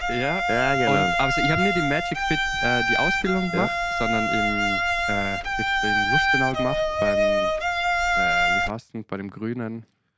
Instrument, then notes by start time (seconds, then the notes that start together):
violin
0.00 F5
2.14 G5
3.25 F5
5.44 G5
6.54 D#5
7.60 F5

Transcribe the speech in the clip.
Ja, Ja, genau. Und, also ich habe nicht im Magic Fit äh, die Ausbildung Ja. gemacht, sondern im, äh, ich habe es in Lustenau gemacht, beim, äh, wie heißt denn, bei dem Grünen,